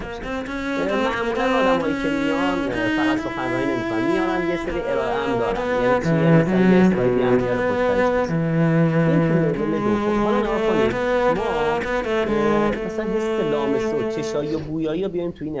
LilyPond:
\new Staff \with { instrumentName = "cello" } { \time 4/4 \tempo 4 = 132 ais8 c'8 cis'4 c'8 ais8 c'4 | cis'2 dis'4 e'4~ | e'2~ e'16 ais4.~ ais16~ | ais16 b4 e4 fis4 b,8.~ |
b,16 b2 e4.~ e16~ | e4 gis2 a4 | b4 ais4 b8 a8 gis4 | a1 | }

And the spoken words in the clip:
باشن. معمولا آدم هایی که میان فقط سخنرانی نمی‌کنن میارن یه سری ارائه هم دارن. یعنی چی؟ یعنی مثلا یه اسلایدی هم میاره پشت سرش نشون میده. این تو لیول دوم. حالا نگاه کنید ما مثلا حس لامسه و چشایی و بویایی رو بیایم تو این